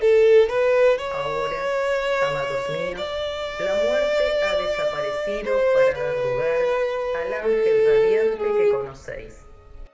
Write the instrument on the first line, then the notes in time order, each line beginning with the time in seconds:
violin
0.00 A4
0.48 B4
0.97 C#5
2.97 D5
5.45 C5
5.95 B4
7.42 A4
8.37 G#4